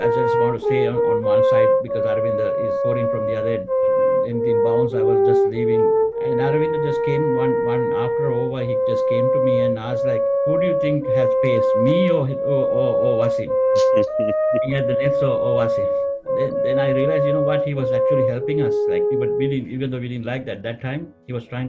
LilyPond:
\new Staff \with { instrumentName = "horn" } { \time 4/4 \tempo 4 = 98 ais'4 gis'8 ais'8 c''4 cis''4~ | cis''2 c''4 ais'4 | g'4 a'4 ais'2~ | ais'2 c''2 |
cis''2 c''2 | cis''2 c''4 dis''4 | cis''2~ cis''8 c''8 cis''4~ | cis''4 c''4 gis'2 | }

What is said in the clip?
I just wanted to stay on, on one side because Aravinda is scoring from the other end. Anything bounce, I was just leaving. And Aravinda just came one one after over. He just came to me and asked like, "Who do you think has pace, me or or, or, or Wasim? he had the nets or, or Wasim?" then then I realized, you know what, he was actually helping us. Like but we didn't, even though we didn't like that that time, he was trying